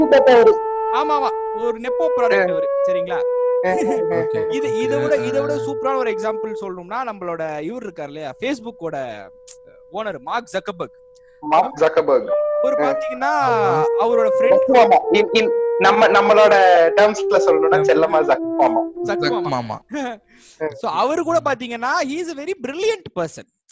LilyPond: \new Staff \with { instrumentName = "horn" } { \time 4/4 \tempo 4 = 98 a'2. b'4 | cis''4 b'4 a'2~ | a'2. b'4~ | b'1~ |
b'1 | d''4 dis''8 f''8 ais'4 c''4 | ais'8 a'8 ais'2~ ais'8 gis'8 | g'4. f'8 e'4 f'4 | }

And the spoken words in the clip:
ஆமா ஆமா ஒரு நெப்போ ப்ராடக்ட் அவரு. சரிங்களா? இது இதை விட இதை விட சூப்பரான ஒரு எக்ஸாம்பிள் சொல்லணும்னா நம்மளோட இவர் இருக்கார் இல்லையா? ஃபேஸ்புக்கோட owner Mark Zuckerberg Mark Zuckerberg அவர் பாத்தீங்கன்னா. அவரோட ஃப்ரெண்ட் நம்ம நம்மளோட டேர்ம்ஸ்ல சொல்லணும்னா செல்லமா ஜக்குமாமா ஜக்குமாமா மாமா. சோ அவரு கூட பாத்தீங்கன்னா he is a very brilliant person